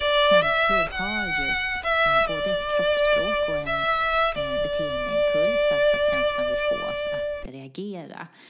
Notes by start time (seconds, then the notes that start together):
0.00 D5
0.42 E5
0.91 F#5
1.83 E5
2.27 D5
3.65 E5
4.34 D5